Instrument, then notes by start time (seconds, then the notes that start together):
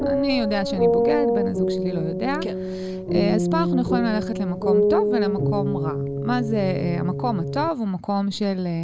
tuba
0.00 C#4
0.77 A#3
1.53 F#3
3.08 F3
3.87 F#3
4.60 G#3
5.38 C#3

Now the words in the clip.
אני יודע שאני בוגד, בן הזוג שלי לא יודע. כן. אה, אז פה אנחנו יכולים ללכת למקום טוב ולמקום רע. מה זה, אה, המקום הטוב הוא מקום של